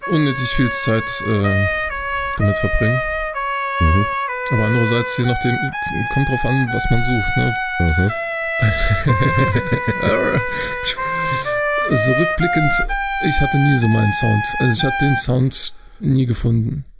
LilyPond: \new Staff \with { instrumentName = "trumpet" } { \time 4/4 \tempo 4 = 126 cis''2. dis''4 | cis''4 dis''2 cis''4~ | cis''4 b'2 fis''4 | gis''2 fis''2~ |
fis''4 e''2 c''4 | b'2. c''4 | d''4 dis''4 f''4 g''4~ | g''4 gis''2 g''4 | }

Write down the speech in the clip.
unnötig viel Zeit äh, damit verbringen. Mhm. Aber andererseits, je nachdem, kommt drauf an, was man sucht. Ne? Aha. so rückblickend, ich hatte nie so meinen Sound. Also ich hatte den Sound nie gefunden.